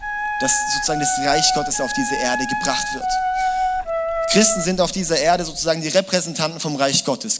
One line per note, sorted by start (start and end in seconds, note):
0.00 0.85 G#5
0.85 1.70 F#5
1.72 2.98 G#5
2.98 3.83 F#5
3.85 4.69 E5